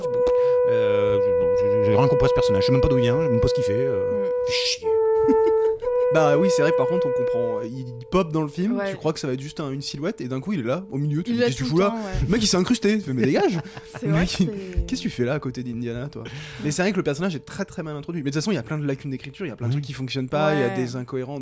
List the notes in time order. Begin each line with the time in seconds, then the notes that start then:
0.00 B4
4.82 A4
5.82 B4
7.72 A4